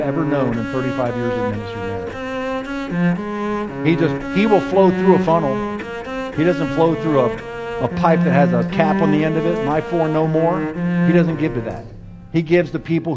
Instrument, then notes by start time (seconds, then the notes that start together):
cello
0.00 C#3
0.54 C#4
1.06 B3
1.54 A#3
2.13 C4
2.65 C#4
2.90 F3
3.16 G#3
3.68 C#3
4.21 C#4
4.74 F#3
5.27 G#3
5.81 A#3
6.05 C4
6.35 C#4
6.85 A3
7.39 A#3
7.90 F3
8.71 G3
9.19 A3
9.71 A#3
10.24 D#3
10.75 F3
11.31 A#2